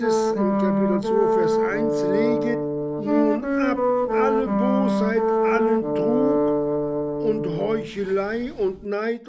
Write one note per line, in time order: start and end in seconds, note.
0.00 0.34 A3
0.34 1.02 G3
1.02 1.69 A3
1.69 3.04 D3
3.04 3.38 D4
3.41 3.74 C#4
3.74 4.07 B3
4.07 4.41 A3
4.45 5.13 G3
5.14 5.80 A3
5.80 7.85 D3